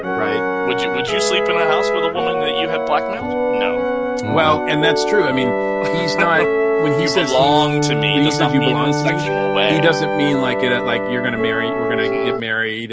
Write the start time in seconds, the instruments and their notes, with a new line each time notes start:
0.00 tuba F#3, trombone C#4, horn A#4, trumpet F#5
1.07 tuba G#3, trombone G#4, horn B4, trumpet E5
2.14 tuba A#3, trombone F#4, horn C#5, trumpet F#5
2.65 trombone E4
3.20 tuba B3, trombone D4, horn B4
3.72 trombone C#4
4.25 trombone D4, horn F#4
4.77 tuba A3
5.30 tuba G3, horn B4, trumpet E5
6.32 tuba A3, trombone C#4, horn A4
7.41 tuba D3, trombone D4, trumpet F#5
9.21 tuba G3, horn B4, trumpet G5
10.33 trumpet E5
11.34 tuba A3, trombone C#4, horn A4
11.88 horn G4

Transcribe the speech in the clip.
Right. Would you would you sleep in a house with a woman that you had blackmailed? No. Well, and that's true. I mean, he's not when he You says he- belong to me When he says you belong to me, way. he doesn't mean like it. Like you're going to marry. We're going to Mhm. get married,